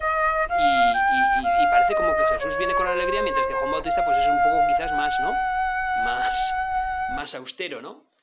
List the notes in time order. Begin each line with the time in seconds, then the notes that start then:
0.00 D#5
0.48 F5
0.93 G5
1.42 F5
1.90 D#5
2.39 C#5
2.86 C5
3.84 F5
4.80 F#5